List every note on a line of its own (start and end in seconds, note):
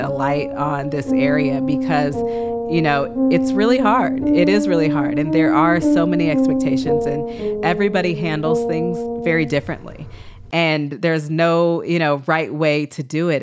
0.00 1.05 C#4
1.07 2.12 C4
2.12 3.14 A#3
3.14 4.20 C4
4.22 5.23 D4
5.23 5.76 D#4
5.81 6.31 D4
6.31 6.84 C4
6.85 7.37 A#3
7.38 8.43 G#3
8.43 9.48 A#3